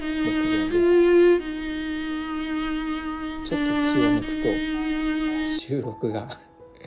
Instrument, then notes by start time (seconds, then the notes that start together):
viola
0.00 D#4
0.70 F4
1.39 D#4
3.51 D4
4.21 D#4